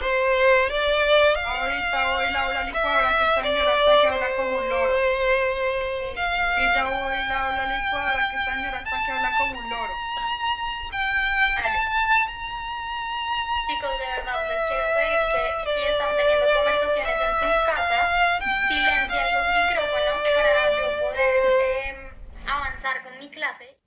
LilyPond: \new Staff \with { instrumentName = "violin" } { \time 4/4 \tempo 4 = 88 c''4 d''4 f''2 | e''4 d''4 c''2~ | c''4 f''4 g''2~ | g''4 a''4 ais''2 |
g''4 a''4 ais''2~ | ais''4 e''2 d''4~ | d''4 e''4 f''4 g''4 | f''4 d''2 c''4 | }